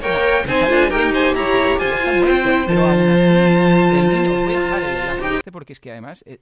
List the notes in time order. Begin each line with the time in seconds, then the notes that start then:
0.00 A#3 A#4 C#5 G5
0.47 C4 D#4 C5 G#5
0.69 D4 F4
0.89 D#4 G4 A#4 G5
1.13 C5 G#5
1.34 E4 C#5 A#5
1.78 F4 C5 G#5
2.01 F4
2.25 C4 G5
2.43 E4
2.66 F3 F4 A5
4.52 F4
5.19 D#4 G4 G5